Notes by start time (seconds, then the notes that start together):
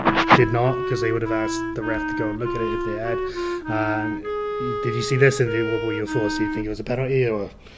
0.00 E4
0.60 F#4
1.21 E4
1.77 D#4
2.42 F4
3.01 F#4
3.32 F4
3.61 D#4
4.21 G#4
5.43 A#4
6.03 D#4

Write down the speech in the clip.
did not because they would have asked the ref to go and look at it if they had. Uh, did you see this? And what were your thoughts? Do you think it was a penalty or